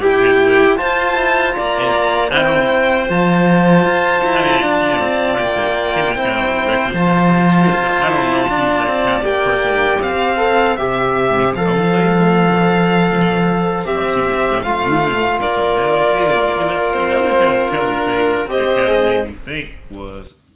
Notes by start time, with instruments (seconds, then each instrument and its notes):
0.00 cello E4, clarinet G4, trombone G4, violin G5
0.76 trombone F4, cello F4, clarinet C5, violin A5
1.14 trombone E4
1.52 cello A#3, trombone F4, clarinet D5, violin A#5
2.31 cello C4, trombone E4, clarinet C5, violin G5
3.09 cello F3, trombone F4, violin A5
3.84 cello F4
4.24 cello E4
4.61 cello D4, clarinet D5
4.99 cello C4
5.38 cello A#3, violin G5
6.15 cello C4, trombone E4, clarinet C5
6.93 cello F3, trombone F4, violin A5
7.70 cello F4
8.07 cello E4
8.49 cello D4, clarinet D5
8.86 cello C4
9.21 cello A#3, trombone G4, violin G5
10.01 cello C4, clarinet C5, violin F5
10.36 trombone A4
10.76 cello C3, trombone G4, violin E5
11.55 cello F3, trombone A4, violin F5
13.85 cello C4, trombone G4, violin E5
14.62 cello A3, trombone F4, violin F5
15.39 cello A#3, clarinet A#4, violin D5
16.92 cello C4, violin C5
17.68 cello D4, violin A#4
18.45 cello C4, trombone G4, clarinet C5, violin D#5
18.86 trombone G#4